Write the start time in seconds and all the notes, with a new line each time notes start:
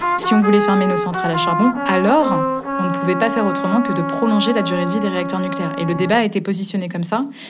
0.00 F4
0.23 F#4
0.43 G#4
1.13 F#4
1.33 F4
1.74 C#4
2.19 C4
2.63 C#4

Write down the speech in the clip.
si on voulait fermer nos centrales à charbon, alors on ne pouvait pas faire autrement que de prolonger la durée de vie des réacteurs nucléaires. Et le débat a été positionné comme ça,